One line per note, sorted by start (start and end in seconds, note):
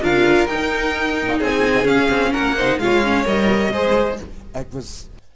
0.00 0.46 D4
0.00 0.48 F4
0.00 1.38 A#4
0.00 0.46 F5
0.46 1.40 D#4
0.46 1.86 D#4
0.46 1.39 G5
1.38 1.84 C4
1.38 2.30 G#4
1.38 1.87 G#5
1.84 2.07 C#4
1.84 2.55 C#4
1.84 2.33 F5
2.09 2.32 C4
2.32 2.78 A#3
2.32 2.55 A#4
2.32 2.78 F#5
2.56 2.80 D#4
2.56 2.79 C5
2.78 3.24 G#3
2.78 3.03 F4
2.78 3.72 C#5
2.78 3.25 F5
3.03 3.25 C#4
3.25 3.72 G3
3.25 3.71 A#4
3.25 4.19 D#5
3.72 4.18 G#3
3.72 4.19 G#4
3.72 4.18 C5